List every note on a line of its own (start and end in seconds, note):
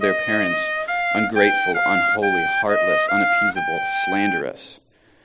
0.00 0.87 D#5
0.87 1.31 F5
1.34 1.74 G5
1.74 2.18 F5
2.21 2.66 G5
2.68 3.08 D#5
3.08 3.52 F5
3.55 4.42 G5